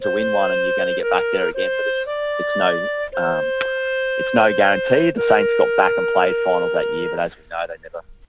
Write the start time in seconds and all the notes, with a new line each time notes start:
0.00 C5
1.01 A#4
1.54 C5
2.05 D5
3.12 C5
5.15 A#4